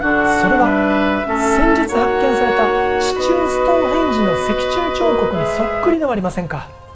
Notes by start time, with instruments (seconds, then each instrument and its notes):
0.00 bassoon D3, clarinet D4, oboe F#4, flute F#5
0.59 bassoon G3, oboe B4, flute E5
1.24 bassoon A3, clarinet C#4, oboe A4
1.88 bassoon A#3, clarinet F#4, oboe C#5, flute F#5
3.14 bassoon B3, oboe B4, flute D#5
4.98 bassoon A#3
5.31 bassoon G#3, clarinet G#4, flute E5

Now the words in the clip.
それは先日発見された地中ストーンヘンジの石柱彫刻にそっくりではありませんか。